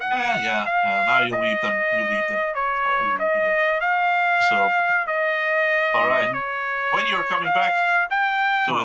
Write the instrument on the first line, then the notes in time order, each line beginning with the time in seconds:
trumpet
0.00 F#5
0.65 F5
1.31 D#5
2.54 C#5
3.19 D#5
3.80 F5
5.07 D#5
6.33 C#5
7.44 F5
8.10 G5